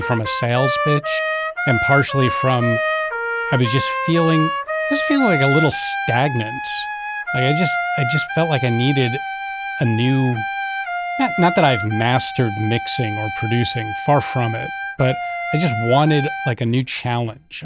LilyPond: \new Staff \with { instrumentName = "trumpet" } { \time 4/4 \tempo 4 = 116 ais'8 c''8 d''4 dis''4 f''4 | cis''4 dis''4 ais'4 c''4 | cis''4 dis''4 f''4 g''4 | gis''2 f''2 |
g''2. gis''4 | g''4 f''2 g''4~ | g''1~ | g''4 f''2 g''4 | }